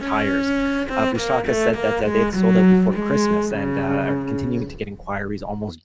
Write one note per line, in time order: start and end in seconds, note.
0.00 0.87 C#4
0.89 1.15 C4
1.15 1.44 A#3
1.47 1.74 A3
1.74 2.03 A#3
2.03 2.32 G#3
2.33 2.91 F#3
2.95 3.51 G#3
3.51 4.68 C#3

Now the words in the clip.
tires. Uh, said that they had sold out before Christmas and are continuing to get inquiries almost